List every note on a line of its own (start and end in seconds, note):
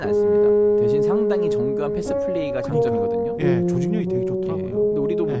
0.02 2.04 G#3
2.05 2.71 C#4
2.71 3.39 A#3
3.40 4.04 F3
4.04 4.71 F#3
4.71 5.39 G#3